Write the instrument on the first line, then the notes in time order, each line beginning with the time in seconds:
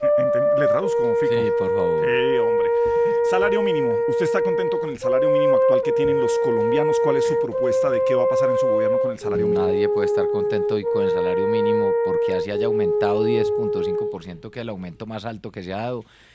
horn
0.00 D5
0.82 A#4
5.01 C5
5.83 A#4
7.51 C5
9.21 G#4
10.82 A#4
12.51 G#4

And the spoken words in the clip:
Le traduzco como Fico. Sí, por favor. Sí, hombre. Salario mínimo. ¿Usted está contento con el salario mínimo actual que tienen los colombianos? ¿Cuál es su propuesta de qué va a pasar en su gobierno con el salario mínimo? Nadie puede estar contento hoy con el salario mínimo porque así haya aumentado 10.5%, que es el aumento más alto que se ha dado.